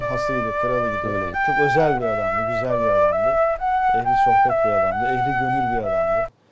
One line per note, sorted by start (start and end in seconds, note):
0.00 1.33 D5
1.33 1.77 G5
1.77 1.99 F#5
2.00 2.67 E5
2.68 3.12 D5
3.12 3.57 E5
3.58 4.03 F#5
4.04 4.49 G5
4.49 4.91 E5
4.91 5.81 F#5
5.82 6.27 E5